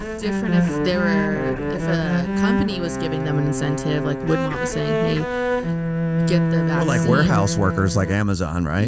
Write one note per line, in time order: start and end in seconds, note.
0.00 0.21 A3
0.24 0.46 G3
0.46 0.68 F3
0.68 0.90 D3
0.92 1.34 G3
1.34 1.56 C3
1.57 1.79 D3
1.79 2.01 E3
2.02 2.24 F3
2.24 2.69 G3
2.70 4.28 C3
4.28 4.50 C4
4.53 4.71 B3
4.71 5.16 A3
5.18 5.63 B3
5.63 8.11 E3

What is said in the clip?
different if there were if a company was giving them an incentive, like Woodmont was saying, "Hey, get the Or vaccine." like warehouse workers, like Amazon, right?